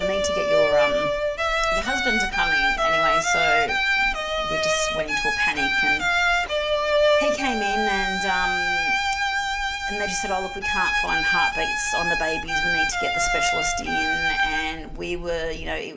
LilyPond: \new Staff \with { instrumentName = "violin" } { \time 4/4 \tempo 4 = 130 d''2. e''4 | fis''4 g''4 e''4 f''4 | g''4 dis''2 gis''4 | g''4 f''4 d''2 |
g''1~ | g''2. gis''4 | g''4 gis''2 g''4 | f''2 g''2 | }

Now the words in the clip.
will need to get your um your husband to come in anyway. So we just went into a panic and he came in and um, and they just said, "Oh, look, we can't find the heartbeats on the babies. We need to get the specialist in." And we were, you know, it